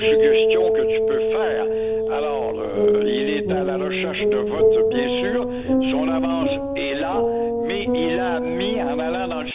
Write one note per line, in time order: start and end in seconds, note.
0.00 2.74 A3
2.74 3.45 G#3
3.45 4.18 F#3
4.18 4.55 G#3
4.59 4.91 A3
4.91 5.64 B3
5.67 6.40 C4
6.42 7.13 C#4
7.13 7.85 A#3
7.85 9.50 B3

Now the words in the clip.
suggestions que tu peux faire. Alors, euh, il est à la recherche de vote, bien sûr. Son avance est là, mais il a mis, en allant dans le